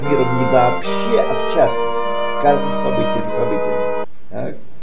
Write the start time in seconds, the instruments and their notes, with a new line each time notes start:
0.00 bassoon F3, trombone C4, saxophone A4, violin F5
0.82 bassoon G3, trombone G4, saxophone A#4, violin D#5
1.23 bassoon A3
1.60 bassoon A#3, trombone F4, violin D5
2.05 bassoon G#3
2.44 bassoon G3, trombone D#4, violin D#5
3.26 bassoon G#3, saxophone G#4, violin B4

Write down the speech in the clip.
миром не вообще, а в частности, каждым событием и событием.